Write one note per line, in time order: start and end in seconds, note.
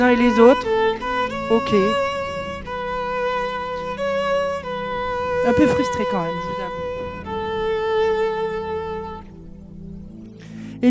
0.00 0.63 B4
0.63 0.96 A4
1.01 1.30 B4
1.30 2.62 C#5
2.65 3.97 B4
3.97 4.63 C#5
4.63 7.23 B4
7.23 9.21 A4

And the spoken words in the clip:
uns et les autres. Ok. Un peu frustré quand même, je vous avoue. Et